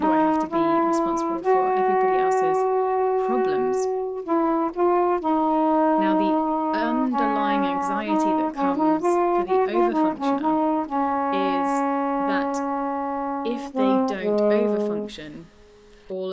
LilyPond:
\new Staff \with { instrumentName = "saxophone" } { \time 4/4 \tempo 4 = 127 dis'4 e'2 fis'4~ | fis'1~ | fis'4 e'4 f'4 dis'4~ | dis'2. cis'4~ |
cis'4 dis'4 cis'8 dis'8 f'4 | fis'8 f'8 dis'8 cis'8 dis'4 cis'4~ | cis'1~ | cis'4 c'4 gis2 | }